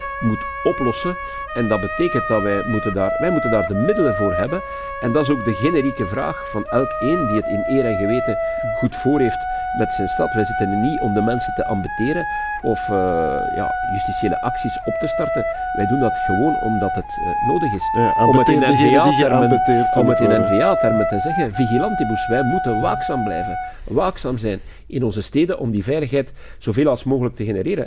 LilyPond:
\new Staff \with { instrumentName = "flute" } { \time 4/4 \tempo 4 = 81 cis''2 dis''2 | e''4 dis''4 cis''2~ | cis''4 dis''4 e''2 | fis''1 |
gis''4 fis''2. | e''4 fis''2 gis''4 | a''4 gis''4 fis''4 e''4~ | e''8 fis''16 g''16 fis''2. | }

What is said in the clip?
moet oplossen. En dat betekent dat wij moeten daar, wij moeten daar de middelen voor hebben. En dat is ook de generieke vraag van elk een die het in eer en geweten goed voor heeft met zijn stad. Wij zitten er niet om de mensen te ambeteren of uh, ja, justitiële acties op te starten. Wij doen dat gewoon omdat het uh, nodig is. Ja, om het in NVA-termen om het in NVA-termen te zeggen, vigilantibus, wij moeten waakzaam blijven. Waakzaam zijn in onze steden om die veiligheid zoveel als mogelijk te genereren.